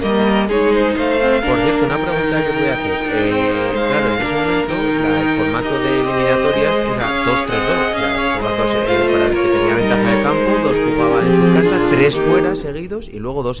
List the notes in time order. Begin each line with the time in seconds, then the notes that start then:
0.00 G3 A#3 A#4 D#5
0.48 G#3 D#4 G#4 C#5
0.73 C5
0.96 A3 C5 F5
1.20 C4
1.41 A#3 D4 A#4
1.87 D#3 D#4 G5
2.81 D#4
3.06 D4
3.28 C4 C5
3.50 A#3
3.73 G#3 F5
4.20 A#3 D4 A#4
4.67 D#3 D#4 G5
5.61 D#4 G4 D#5
6.04 C4 C5
6.51 G#3 G#4
6.99 C#4 C#5 F5
7.47 C4 D#5 F#5
7.91 C#4 F5
8.16 C#5
8.40 G#3 C5 D#5
8.86 A3 F4 F5
9.07 D#5
9.30 A#3 A#4 C#5
9.54 G#3
9.77 G3 D#4 D#5
10.04 C#5
10.25 G#3 C5
10.46 G#4
10.72 D#3 A#4
10.96 G4
11.07 C#4
11.20 F3 C4 G#4
11.63 A#2 D4 F4
12.10 D#3 A#3 D#4 G4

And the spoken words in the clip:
de Phil. Por cierto, una pregunta que os voy a hacer. Eh, claro, en ese momento la- el formato de eliminatorias era 2-3-2. O sea, juegas dos eh, para el que tenía ventaja de campo, dos jugaba en su casa, tres fuera seguidos y luego dos